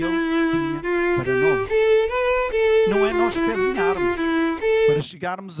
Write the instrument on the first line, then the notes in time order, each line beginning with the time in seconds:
violin
0.00 E4
0.82 F4
1.25 G4
1.69 A4
2.09 B4
2.51 A4
2.92 G4
3.11 F4
3.34 E4
3.54 F#4
3.76 G4
3.96 F4
4.17 E4
4.60 A4